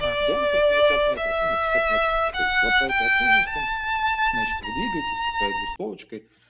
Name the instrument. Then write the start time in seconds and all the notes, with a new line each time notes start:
violin
0.00 D5
1.16 E5
2.33 F#5
2.88 G5
3.46 A5
4.62 A#5